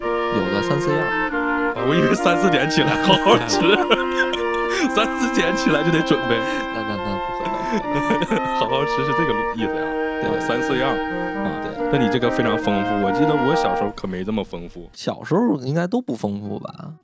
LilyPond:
<<
  \new Staff \with { instrumentName = "flute" } { \time 4/4 \tempo 4 = 138 d''4 c''2 ais'4 | dis''4 f''4 g''4. gis''8 | ais''2. g''4~ | g''1 |
a''2 ais''4 a''4 | ais''2 g''2~ | g''2. f''4 | dis''4 f''2 g''4 | }
  \new Staff \with { instrumentName = "oboe" } { \time 4/4 ais'2 a'4 f'4 | c''4 ais'2.~ | ais'4 c''4 d''4 c''4~ | c''1~ |
c''2 d''4 dis''4 | d''2 ais'2~ | ais'2.~ ais'8 gis'8 | g'4 c''4 ais'2 | }
  \new Staff \with { instrumentName = "clarinet" } { \time 4/4 f'2~ f'8 dis'8 d'4 | g'4 f'4 dis'2 | f'2. e'4~ | e'1 |
f'1~ | f'2 dis'2~ | dis'2. d'4 | dis'2 d'4 ais4 | }
  \new Staff \with { instrumentName = "bassoon" } { \time 4/4 ais4 f2 ais4 | c'4 d'4 dis'2 | d'4 c'4 ais4 c'4~ | c'1 |
f'4 e'4 d'4 c'4 | ais2 dis2~ | dis4. f8 g8 gis8 ais4 | c'8 ais8 gis4 ais4 dis4 | }
>>